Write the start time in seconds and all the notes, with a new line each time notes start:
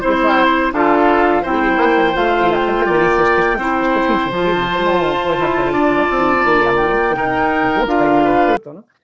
0.00 C4 E4 C5
0.71 D4 F4 A4 F5
1.42 C4 E4 C5 G5
1.76 A#3
2.13 A3 F4 F5
2.53 G5
2.85 A#3 D5
3.57 C4 E4 C5
4.30 F3 F4 A5
5.02 F4
5.39 E4
5.72 D4 D5
6.10 C4
6.44 A#3
6.76 G5
7.13 D#4 A#4
7.86 D4 F4 F5
8.24 B4